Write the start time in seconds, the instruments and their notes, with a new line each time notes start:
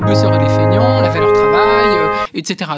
0.00 tuba G#2, horn C4, trumpet D#4, flute G#4
1.13 tuba G#3, horn G#4, trumpet C5, flute D#5